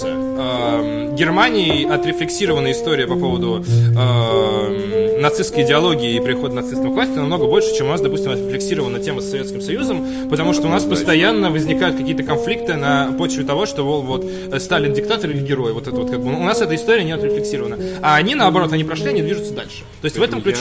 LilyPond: \new Staff \with { instrumentName = "tuba" } { \time 4/4 \tempo 4 = 98 c'4 d'4 dis'4 f'4 | ais4 f4 ais,4 g4 | a4 ais4 b4 c'4 | a4 g2. |
c'4 d'4 dis'4 c'4 | ais4 c'4 cis'4 fis4 | gis4 cis4 b4 ais4 | gis4 fis4 dis4 gis4 | }